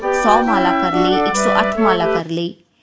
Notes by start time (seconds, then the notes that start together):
0.00 B3 G4 D5 G5
0.22 F#4
0.44 C#4 E4 E5
0.89 D4 F#4 F#5
1.11 A4 D5
1.31 G3 B4 E5
1.75 A3 A4 C#5
2.00 G4 B4